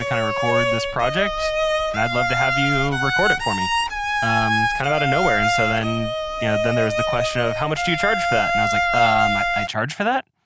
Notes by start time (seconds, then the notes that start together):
0.00 C#5
0.99 D#5
1.94 F5
2.91 F#5
3.39 A#5
3.89 G#5
4.83 F5
5.82 D#5
7.75 F5